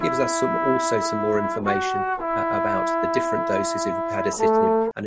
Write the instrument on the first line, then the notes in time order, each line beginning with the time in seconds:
trombone
0.00 E4
1.65 F#4
2.19 E4
4.37 A3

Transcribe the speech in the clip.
gives us some, also some more information uh, about the different doses of upadacitinib and